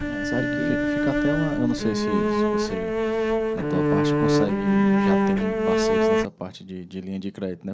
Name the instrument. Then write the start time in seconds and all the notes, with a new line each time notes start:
cello
0.00 D4
1.79 G#3
2.69 A3
3.60 D3
4.47 G3
5.38 A3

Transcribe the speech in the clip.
É, Sabe que... Fica até uma... Eu não sei se, se você, na tua parte, consegue... Já tem parceiros nessa parte de, de linha de crédito, né?